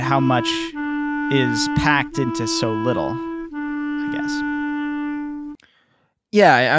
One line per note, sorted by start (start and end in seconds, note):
0.00 0.69 E4
0.72 2.10 D4
2.11 3.49 E4
3.49 5.55 D4